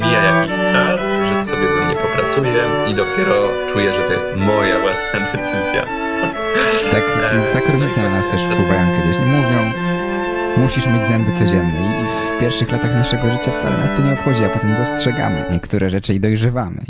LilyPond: <<
  \new Staff \with { instrumentName = "violin" } { \time 4/4 \tempo 4 = 123 b'8 cis''8 d''4 e''4 fis''4 | e''4 d''4 fis''4 d''4~ | d''4 e''4 fis''4 g''4 | a''4 e''4 f''4 g''4 |
a''2. g''4 | a''2 g''4 a''4~ | a''2 fis''2 | e''2 fis''2 | }
  \new Staff \with { instrumentName = "oboe" } { \time 4/4 g'4 a'4 b'8 cis''8 d''4 | cis''4 a'4 cis''4 b'4~ | b'4 a'2 b'4 | a'4 cis''4 d''4 c''4~ |
c''1~ | c''1 | cis''2 a'4 b'4~ | b'4 a'2. | }
  \new Staff \with { instrumentName = "horn" } { \time 4/4 e'4 d'4 g'4 a'4~ | a'8 g'8 fis'2.~ | fis'4 e'4 d'2 | e'4 a'2 g'4 |
f'2. e'4 | f'2 e'4 f'4 | e'2 d'2~ | d'4 cis'4 d'4 cis'4 | }
  \new Staff \with { instrumentName = "cello" } { \time 4/4 e4 fis4 g4 d4 | a4 d4 ais4 b4~ | b4 cis'4 d'4 b4 | cis'4 a4 d'4 e'4 |
f'4 f2 c'4 | f8 g8 a4 c'4 f4 | a2 d'8 cis'8 b8 a8 | g4 a4 d2 | }
>>